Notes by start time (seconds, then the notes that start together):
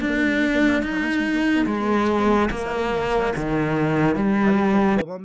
0.00 D4
0.82 D#4
1.66 G#3
2.50 A#3
3.36 D#3
4.15 G3